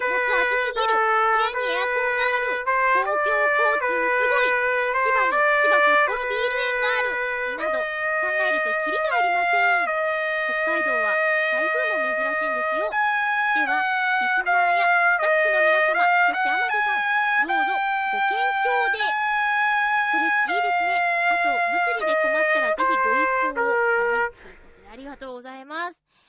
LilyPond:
\new Staff \with { instrumentName = "trumpet" } { \time 4/4 \tempo 4 = 79 b'4 a'4 b'4. c''8 | d''4 b'4. c''8 d''4 | b'2 dis''2 | f''4 dis''2.~ |
dis''4 gis''4 fis''4 f''4 | dis''4 f''8 fis''8 gis''4 g''4~ | g''4 gis''2 f''4~ | f''4 dis''4 c''4 ais'4 | }